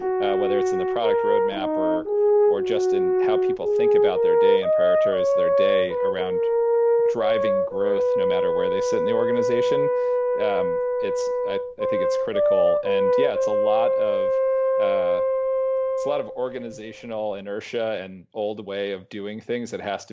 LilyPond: \new Staff \with { instrumentName = "horn" } { \time 4/4 \tempo 4 = 117 fis'2 ais'4 dis'4 | gis'4 fis'2 gis'4 | ais'4 dis''4 cis''4. b'8 | ais'2 cis''4 b'4~ |
b'1~ | b'2. c''4 | d''4 b'4 c''2~ | c''1 | }